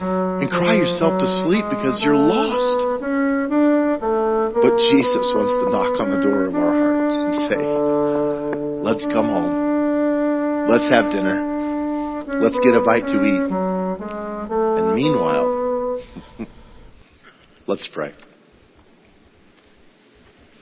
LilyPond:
\new Staff \with { instrumentName = "bassoon" } { \time 4/4 \tempo 4 = 120 fis4 f4 fis4 gis4 | a4 b4 cis'4 d'4 | a4 ais4 b2 | cis'4 d'2 d4~ |
d2 d'2~ | d'1~ | d'8 cis'8 b4 cis'4 fis4 | gis4 a4 b2 | }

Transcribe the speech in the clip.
and cry yourself to sleep because you're lost. But Jesus wants to knock on the door of our hearts and say, Let's come home. Let's have dinner. Let's get a bite to eat. And meanwhile, let's pray.